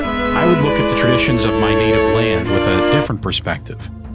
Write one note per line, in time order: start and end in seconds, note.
0.00 1.24 G#3
0.00 0.63 B3
0.00 1.23 B4
0.00 0.61 E5
0.64 2.45 E4
0.64 1.24 D5
1.24 2.46 A3
1.24 2.44 A4
1.24 2.45 C#5
2.44 3.07 A#3
2.44 3.06 D4
2.44 3.04 F4
2.44 3.07 D5